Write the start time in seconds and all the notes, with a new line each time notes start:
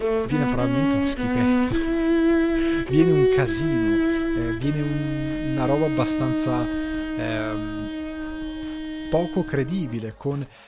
0.00 A3
0.30 B3
0.57 C#4
1.17 B3
1.71 E4
2.87 F#4
3.45 E4
4.62 D#4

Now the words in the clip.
viene probabilmente una schifezza. Viene un casino, eh, viene un, una roba abbastanza ehm, poco credibile, con,